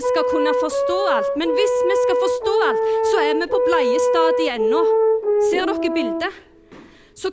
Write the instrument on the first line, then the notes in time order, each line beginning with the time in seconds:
horn
0.00 B4
0.69 C#5
1.43 B4
2.42 A4
3.49 B4
4.56 A4
5.23 G#4
5.60 E4